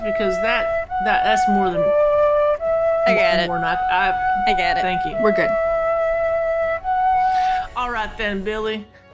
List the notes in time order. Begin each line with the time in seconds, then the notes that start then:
0.00 E5
0.88 F#5
1.72 D5
2.59 E5
3.46 F#5
5.11 E5
6.81 F#5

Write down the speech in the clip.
Because that that that's more than I got it. more Not, I I get it. thank you. We're good. All right then, Billy.